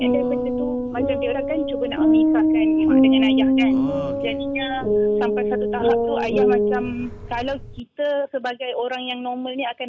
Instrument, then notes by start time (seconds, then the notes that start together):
tuba
0.00 B3
0.99 C#4
1.96 D#4
2.88 C4
3.84 C#4
4.83 G#3
5.81 A#3
6.31 G#3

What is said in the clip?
And then Allah. benda tu macam dia orang kan cuba nak memisahkan mak dengan ayah kan. Oh, okey. Jadinya sampai satu tahap tu ayah macam kalau kita sebagai orang yang normal ni akan